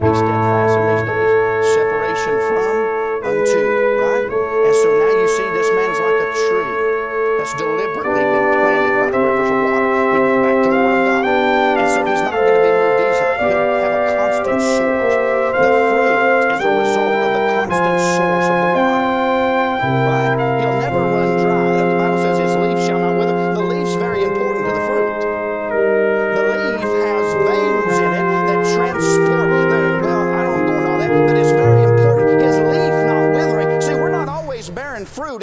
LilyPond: <<
  \new Staff \with { instrumentName = "trumpet" } { \time 4/4 \tempo 4 = 56 cis''2. b'4 | cis''2.~ cis''8 d''8~ | d''8 e''4. f''8 g''8 f''16 g''16 f''8~ | f''4. e''4 f''4 g''8~ |
g''8 gis''4 g''4. f''4~ | f''2 c''2 | ais'4 c''2 ais'4 | gis'2 g'2 | }
  \new Staff \with { instrumentName = "horn" } { \time 4/4 e'4 a'2 b'4 | a'2.~ a'8 g'8~ | g'2.~ g'8 c''8~ | c''8 d''4 c''2 ais'8~ |
ais'8 c''2 ais'4 gis'8~ | gis'1 | ais'4 gis'4~ gis'16 g'16 gis'8 g'4 | f'2 dis'2 | }
  \new Staff \with { instrumentName = "trombone" } { \time 4/4 a4 e'2.~ | e'2.~ e'8 d'8~ | d'8 c'2 d'4 a'8~ | a'8 g'2 c'4 d'8 |
e'8 f'2 e'4 c'8~ | c'2 f'4 dis'4~ | dis'2 f'4 g'8 c'8~ | c'4 ais2. | }
  \new Staff \with { instrumentName = "tuba" } { \time 4/4 a,4 a2 gis4 | a2.~ a8 b8~ | b8 c'2 b4 a8~ | a8 b4 c'8 ais8 a4 g8~ |
g8 f4 c'4 c4 f8~ | f2~ f8 g8 gis4 | g4 gis8 g8 f4 e4 | f8 dis8 d8 ais,8 dis2 | }
>>